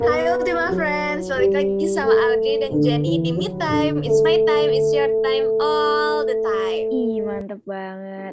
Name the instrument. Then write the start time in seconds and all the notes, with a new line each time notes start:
tuba
0.00 B3
0.69 F#3
1.37 G3
2.03 A3
2.71 D3
3.05 E3
3.35 F#3
3.69 D3
4.05 A3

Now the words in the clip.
Hai Ultima Friends, balik lagi sama Audrey dan Jenny di Me Time. It's my time, it's your time, all the time. Ih mantep banget.